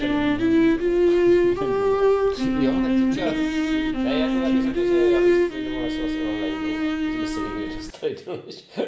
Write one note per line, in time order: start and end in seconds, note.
0.00 0.39 D4
0.39 0.78 E4
0.79 1.55 F4
1.55 2.34 G4
2.37 3.16 C4
3.16 3.93 D#4
3.93 4.72 C4
4.74 5.50 F4
5.50 7.87 D#4